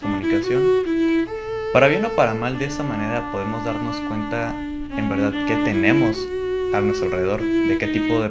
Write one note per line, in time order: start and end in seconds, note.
0.02 0.23 D4
0.23 0.42 E4
0.42 0.84 F#4
0.85 1.26 E4
1.26 2.51 A4
2.52 4.90 D4
4.90 5.31 C#4
5.32 5.72 D4
5.72 6.13 E4
6.13 7.38 F#4
7.39 7.80 E4
7.80 8.22 D#4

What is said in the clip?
comunicación? Para bien o para mal, de esa manera podemos darnos cuenta en verdad qué tenemos a nuestro alrededor, de qué tipo de